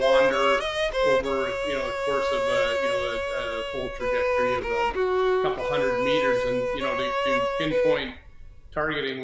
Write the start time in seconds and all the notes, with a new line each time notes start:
0.00 C5
0.31 C#5
0.60 D#5
0.92 C5
1.23 C#5
3.99 B4
4.63 A#4
4.94 F#4
5.58 B4
6.79 C#5
7.70 B4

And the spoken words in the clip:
wander over you know the course of a you know a, a whole trajectory of a couple hundred meters, and you know to, to pinpoint targeting